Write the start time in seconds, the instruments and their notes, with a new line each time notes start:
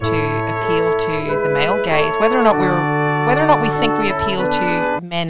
0.00 tuba A2, trombone E4, horn A4, trumpet C#5
0.61 tuba A3
1.25 tuba G#3, horn B4, trumpet B4
1.88 tuba A3, horn A4, trumpet C#5
2.50 tuba D3, trombone F#4, trumpet D5
3.72 tuba D4, trumpet A4
4.05 tuba C#4, trombone E4
4.38 tuba B3, trombone D4, trumpet B4
4.67 horn G#4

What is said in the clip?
to appeal to the male gaze whether or not we're whether or not we think we appeal to men